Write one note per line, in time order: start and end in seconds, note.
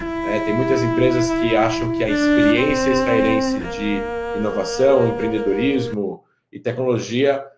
0.00 2.07 E4
2.07 2.57 D4
2.57 3.60 C4
3.63 5.94 A#3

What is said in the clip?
É, tem muitas empresas que acham que a experiência israelense de inovação, empreendedorismo e tecnologia